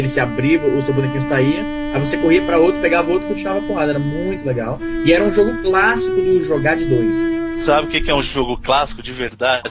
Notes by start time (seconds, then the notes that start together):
0.00 D4
4.79 E4
5.68 F#4
6.53 E4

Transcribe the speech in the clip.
ele se abria, o seu bonequinho saía. Aí você corria pra outro, pegava outro e continuava a porrada. Era muito legal. E era um jogo clássico do jogar de dois. Sabe o que é um jogo clássico de verdade?